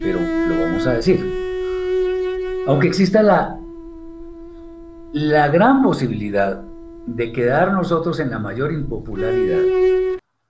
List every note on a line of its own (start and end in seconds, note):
0.00 1.02 E4
1.04 3.05 F#4
3.05 9.15 E4
9.15 10.17 F#4